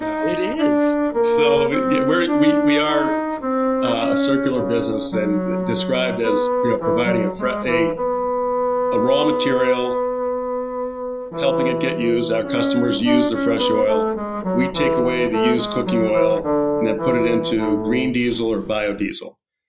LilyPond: \new Staff \with { instrumentName = "bassoon" } { \time 4/4 \tempo 4 = 106 dis'4 d'4 ais4 c'4 | d'4 dis'4 c'4 cis'4 | cis4 fis2 b4 | e8 fis8 gis8 e8 b2~ |
b1 | e2 cis'4 d'8 cis'8 | b8 a8 gis8 fis8 e4 a8 gis8 | fis8 e8 d4 e4 a,4 | }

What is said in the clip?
now. It is. So we're we we are uh, a circular business and described as you know providing a a a raw material, helping it get used. Our customers use the fresh oil. We take away the used cooking oil and then put it into green diesel or biodiesel.